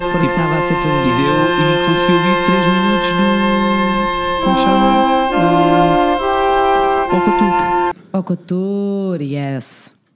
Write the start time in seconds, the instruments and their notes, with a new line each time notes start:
0.00 bassoon F3, clarinet F4, oboe C5, flute A5
4.38 bassoon C4, clarinet E4, flute G5
5.28 bassoon D4, clarinet F4, flute F5
6.17 bassoon E4, clarinet G4, flute G5
7.07 clarinet F4, bassoon F4, flute A5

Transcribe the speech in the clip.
Porque tipo, estava a ser tudo e mesmo. deu e consegui ouvir 3 minutos do. Como se chama? Um, Ocotu. Au couture, yes.